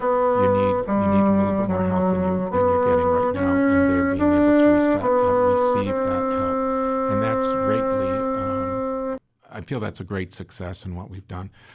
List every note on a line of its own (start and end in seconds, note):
0.00 0.83 B3
0.86 1.67 G3
1.67 2.50 F#3
2.50 3.33 B3
3.33 4.17 C#4
4.18 5.00 D4
5.00 5.84 B3
5.84 9.18 C4